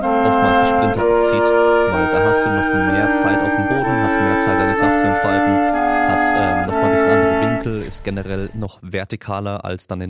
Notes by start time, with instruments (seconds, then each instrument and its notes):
0.00 bassoon A3, clarinet C4, oboe C5, flute F5
0.94 bassoon A#3, clarinet F4, oboe A#4, flute D5
1.92 bassoon D#3, clarinet D#4, flute G5
2.84 bassoon D4
3.80 bassoon C#4, clarinet E4, oboe A4
4.76 bassoon D4, clarinet D4, flute F5
5.72 clarinet B3, oboe G#4
6.65 bassoon A3, clarinet C#4, oboe A4, flute E5